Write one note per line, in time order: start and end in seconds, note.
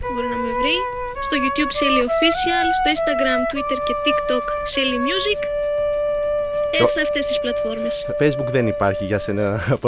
0.01 1.14 B4
1.14 1.73 C#5
1.74 2.03 D5
2.07 2.34 E5
2.34 2.93 F#5
2.94 3.53 E5
3.54 4.72 D5
4.72 5.29 C#5
5.29 9.67 D5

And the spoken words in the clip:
μπορεί να με βρει, στο YouTube Ceily Official, στο Instagram, Twitter και TikTok Ceily Music. Ε, Το- σε αυτές τις πλατφόρμες. Facebook δεν υπάρχει για σένα από